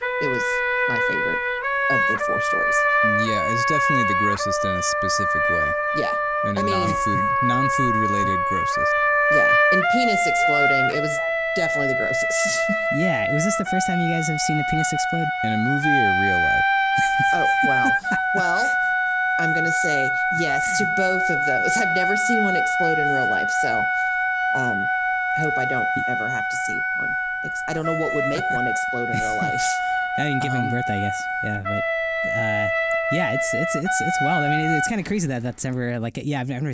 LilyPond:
\new Staff \with { instrumentName = "trumpet" } { \time 4/4 \tempo 4 = 55 b'4. cis''8 d''4 cis''4 | d''2 cis''2 | d''4 f''4 e''2~ | e''8 fis''2 g''4.~ |
g''8 fis''2.~ fis''8~ | fis''1~ | fis''4. e''8 fis''2~ | fis''4 e''2 fis''4 | }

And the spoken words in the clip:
it was my favorite of the four stories. Yeah, it's definitely the grossest in a specific way. Yeah, In a I mean- non-food non-food related grossest. yeah. And penis exploding, it was definitely the grossest. Yeah, was this the first time you guys have seen a penis explode? In a movie or real life? oh wow. Well, I'm gonna say yes to both of those. I've never seen one explode in real life, so um, I hope I don't ever have to see one. Ex- I don't know what would make one explode in real life. I mean, giving Um, birth, I guess. Yeah, but uh, yeah, it's it's it's it's wild. I mean, it, it's kind of crazy that that's ever like yeah, I've, I've never